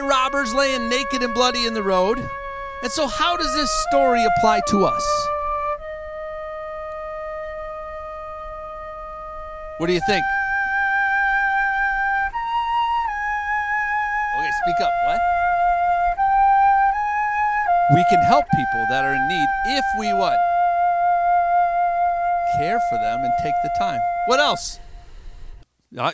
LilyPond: \new Staff \with { instrumentName = "flute" } { \time 4/4 \tempo 4 = 78 cis''1 | dis''4 f''4 d''4. dis''8~ | dis''1~ | dis''4 g''2. |
ais''4 gis''2 f''4~ | f''4 g''4 gis''4 f''4 | g''2 f''2~ | f''1 | }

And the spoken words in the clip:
robbers laying naked and bloody in the road. And so, how does this story apply to us? What do you think? Okay, speak up. What? We can help people that are in need if we what? Care for them and take the time. What else? Uh,